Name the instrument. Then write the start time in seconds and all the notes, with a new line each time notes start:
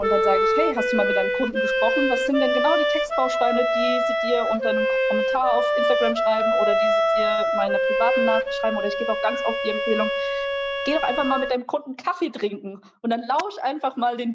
clarinet
0.01 A4
0.74 B4
1.53 C5
2.31 D5
3.09 E5
4.59 C5
5.42 D5
6.14 E5
7.66 C5
8.45 C#5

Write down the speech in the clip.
Und dann sage ich, hey, hast du mal mit deinem Kunden gesprochen? Was sind denn genau die Textbausteine, die sie dir unter einem Kommentar auf Instagram schreiben oder die sie dir in meiner privaten Nachricht schreiben? Oder ich gebe auch ganz oft die Empfehlung, geh doch einfach mal mit deinem Kunden Kaffee trinken und dann lausch einfach mal den